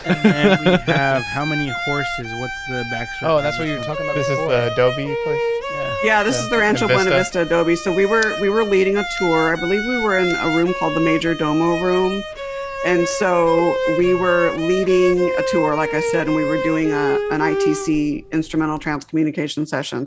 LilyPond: \new Staff \with { instrumentName = "violin" } { \time 4/4 \tempo 4 = 107 f''4. g''8 gis''8 g''8 f''4 | g''2 f''8 dis''8 cis''4 | dis''4 ais'4 cis''4 dis''4 | f''4 dis''2. |
f''4 fis''4 f''4 cis''4 | dis''2 cis''2 | c''4 cis''4 dis''8 cis''8 c''4 | ais'4 c''4 gis'4 g'4 | }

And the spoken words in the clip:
And then we have how many horses? What's the backstory? oh, that's what you this were one? talking about This is the Adobe place. Yeah. Yeah, this Yeah. is the Rancho In Vista. Buena Vista Adobe. So we were we were leading a tour. I believe we were in a room called the Major Domo room. And so we were leading a tour, like I said, and we were doing a, an ITC instrumental transcommunication session.